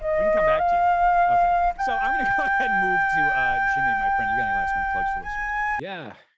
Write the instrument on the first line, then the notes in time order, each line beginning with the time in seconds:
flute
0.00 D#5
0.58 F5
1.77 G5
5.23 G#5